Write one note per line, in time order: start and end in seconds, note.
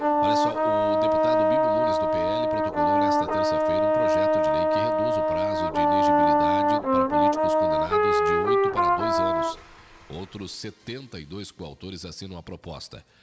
0.00 0.54 D4
0.54 2.72 D#4
2.72 3.27 D4
3.29 5.73 D#4
5.73 6.82 D4
6.82 7.09 C4
7.09 7.34 D4
7.34 7.89 D#4
7.91 8.45 G#4
8.45 8.72 G4
8.76 8.99 F4
8.99 9.54 E4